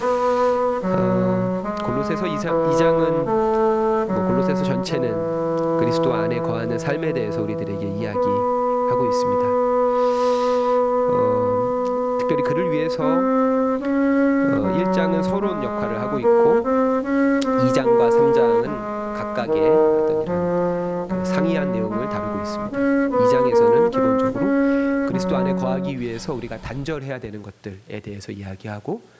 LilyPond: \new Staff \with { instrumentName = "bassoon" } { \time 4/4 \tempo 4 = 74 b4 fis4 gis4 e4 | a4 fis4 e2~ | e2 b2~ | b1 |
c'4 cis'4 fis4 gis4 | ais8 c'8 cis'8 c'8 ais4 gis4 | dis4 f4 fis4 gis4 | cis'8 b8 ais8 c'8 cis'4 fis4 | }